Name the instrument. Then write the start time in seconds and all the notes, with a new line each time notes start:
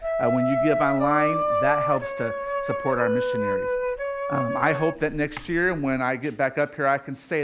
flute
0.00 E5
0.99 D5
2.00 C#5
2.96 B4
3.97 C#5